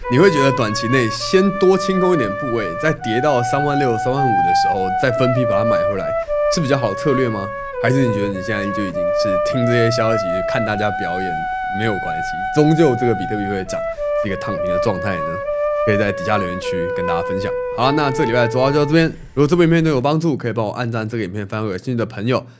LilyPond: \new Staff \with { instrumentName = "flute" } { \time 4/4 \tempo 4 = 101 b'4 cis''4 d''2~ | d''4 fis''2 g''4 | fis''8 e''8 d''4 e''8 d''8 cis''4~ | cis''4 b'4 cis''4 d''4 |
e''2 fis''2~ | fis''2. e''8 d''8 | cis''8 d''8 cis''4 d''4 cis''4 | b'2 a'2 | }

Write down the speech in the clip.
你会觉得短期内先多清空一点部位，再跌到三万六、三万五的时候，再分批把它买回来，是比较好的策略吗？还是你觉得你现在就已经是听这些消息，看大家表演没有关系，终究这个比特币会涨，是一个躺平的状态呢？可以在底下留言区跟大家分享。好了，那这个礼拜的周报就到这边。如果这部影片对我有帮助，可以帮我按赞这个影片，分享给有兴趣的朋友。